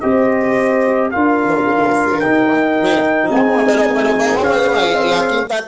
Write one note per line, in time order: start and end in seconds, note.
0.00 1.12 C4
0.00 1.11 G4
0.00 1.11 C5
0.00 1.09 D#5
1.11 2.21 D4
1.11 2.21 F4
1.11 3.30 A#4
1.11 2.19 F5
2.19 3.28 D#4
2.19 4.39 D#4
2.19 3.28 G5
3.28 4.37 C4
3.28 5.47 G#4
3.28 4.39 G#5
4.39 4.92 C#4
4.39 5.47 C#4
4.39 5.47 F5
4.92 5.47 C4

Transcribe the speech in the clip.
proyecto de ese tipo. No, yo no. Ese es el debate. Mira, pero vamos a pero, pero, pero vamos al tema. La, quinta